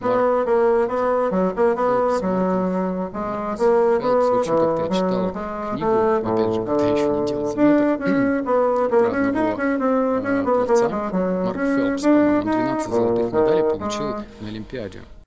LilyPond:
\new Staff \with { instrumentName = "bassoon" } { \time 4/4 \tempo 4 = 135 b4 ais4 b4 fis8 ais8 | b4 fis2 gis4 | ais4 b4 e4 fis4 | gis4 a4 a,4 d4~ |
d4 d'4 cis'4 b4 | ais8 cis'8 dis'8 cis'8 c'4 cis'8 b8 | ais8 gis8 fis4 cis'4 d'4 | dis'4 ais,4 dis4 gis4 | }